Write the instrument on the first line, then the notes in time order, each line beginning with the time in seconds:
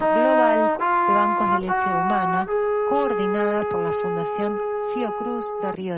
trombone
0.00 D#4
0.79 F4
1.67 F#4
2.47 G#4